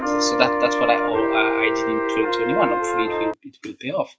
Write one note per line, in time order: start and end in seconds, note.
0.00 1.13 D4
0.00 1.11 F4
0.00 2.79 A#4
0.00 1.12 D5
1.13 2.23 E4
1.13 2.23 G4
1.13 3.34 C5
2.23 3.34 F4
2.23 3.06 F4
2.79 3.34 A4
3.07 3.34 D#4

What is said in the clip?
So, so that, that's what I, I did in 2021. Hopefully it will, it will pay off.